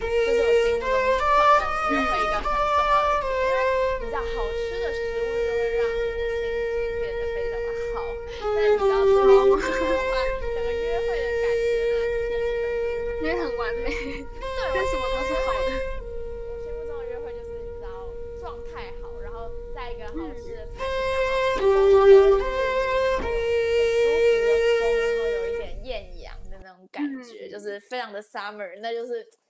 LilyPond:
\new Staff \with { instrumentName = "viola" } { \time 4/4 \tempo 4 = 75 ais'4 c''8 d''8 dis''4 d''4 | c''4 ais'2.~ | ais'2~ ais'8 gis'8 g'4 | c''4 ais'2.~ |
ais'2 c''2 | ais'1~ | ais'2 c''4 g'4 | c''4 ais'2. | }